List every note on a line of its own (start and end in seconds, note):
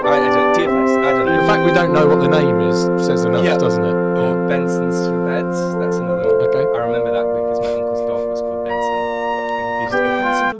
0.00 0.63 B3
0.00 0.63 D4
0.00 1.86 G4
0.00 0.65 D5
0.65 1.24 C4
0.65 6.20 C4
0.65 1.25 E5
1.24 1.86 E3
1.24 1.86 G5
1.86 6.19 F3
1.86 5.54 A4
1.86 8.66 F5
5.54 5.69 C5
5.72 6.03 A4
6.06 6.83 C5
6.20 6.80 A3
6.20 9.89 F4
6.80 9.89 A#3
6.80 10.52 D5
8.68 9.91 A#5
9.89 10.52 B3
9.89 10.20 G4
9.89 10.52 G5
10.23 10.52 F4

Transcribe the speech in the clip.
I, I don't know. DFS. I don't know. The fact we don't know what the name is says enough, Yeah. doesn't it? or Yeah. Benson's for beds. That's another one. Okay. I remember that because my uncle's dog was called Benson, and he used to go Benson for